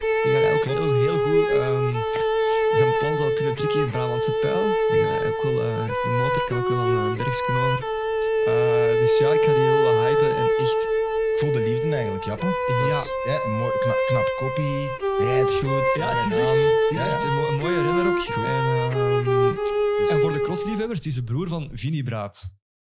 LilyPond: \new Staff \with { instrumentName = "violin" } { \time 4/4 \tempo 4 = 92 a'4 gis'2 a'4~ | a'4. gis'8 a'2~ | a'4 b'4 fis'4 b'4 | a'1~ |
a'2. b'4 | c''2. g'4 | c''8 ais'8 a'4 ais'4 f'4 | ais'4 gis'8 g'8 gis'2 | }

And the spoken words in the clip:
Ik denk dat hij ook Klopt. heel, heel goed ehm, zijn plan zal kunnen trekken in het Brabantse pijl. Ik denk dat hij ook wel eh, heeft de motor, kan ook wel een, een bergsken over. Eh, dus ja, ik ga die heel wat hypen. En echt, ik voel de liefde eigenlijk, Jappe. Dat Ja. Is, ja mooi, knap, knap kopie, rijdt goed, ja, het is naam. echt, het is Ja, echt ja. Een, mo- een mooie renner ook. Goed. En, ehm, Dus- en voor de crossliefhebbers, het is de broer van Vinnie Braat.